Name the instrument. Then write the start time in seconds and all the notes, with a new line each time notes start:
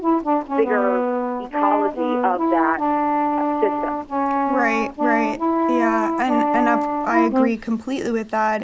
saxophone
0.00 E4
0.22 D4
0.46 C#4
0.63 B3
1.50 D4
1.93 B3
2.35 E4
2.76 D4
4.06 C#4
4.95 D4
5.36 E4
6.24 D4
7.09 E4
7.31 C4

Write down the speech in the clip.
bigger ecology of that system. Right, right. Yeah, and and I've, i agree completely with that.